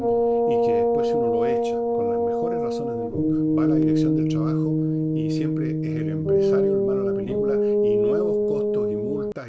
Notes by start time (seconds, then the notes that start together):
0.00 A#3
3.14 D#3
6.24 G3
7.29 G#3